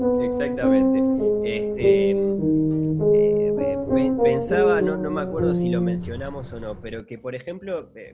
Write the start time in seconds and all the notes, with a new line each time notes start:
0.00 B3
0.61 C4
1.18 G#3
1.81 G3
2.38 D#3
2.99 G#3
3.57 C#4
3.89 C4
4.18 A#3
4.50 G#3
4.78 F#3
5.38 F3